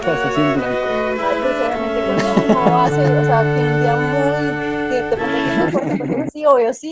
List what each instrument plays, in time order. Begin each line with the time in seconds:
0.00 double bass A#3, cello F#4, violin C#5, clarinet F#5
0.33 clarinet E5
0.57 double bass B3, violin B4, clarinet D#5
0.88 double bass A3
1.15 double bass G#3, cello E4, clarinet E5
1.42 cello D4
1.72 double bass A3, cello C#4, violin A4
2.03 double bass G3
2.29 double bass F#3
2.60 double bass E3
2.87 double bass D3, cello D4, clarinet F#5
4.58 double bass D4
5.17 double bass C#4, cello E4, clarinet A5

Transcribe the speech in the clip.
pasas en blanco. Ay, pues obviamente cuando uno hace, o sea, tiene un día muy, de, de pronto haciendo deporte, cosas así, obvio, sí.